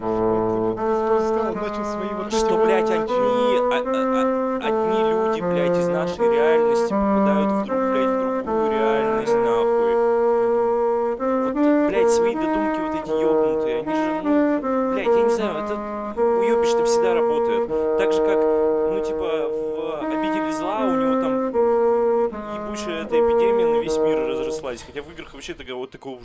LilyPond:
\new Staff \with { instrumentName = "bassoon" } { \time 4/4 \tempo 4 = 78 a,4 a4 gis4 a4 | b4 c'4 a4 f4 | ais4 g4 c'4 a4 | ais2~ ais8 c'8 d'8 ais8 |
dis'4 dis4 dis'8 d'8 c'8 ais8 | gis4 ais2 dis4~ | dis2 dis'4 c'4 | ais4 gis4 ais4 dis4 | }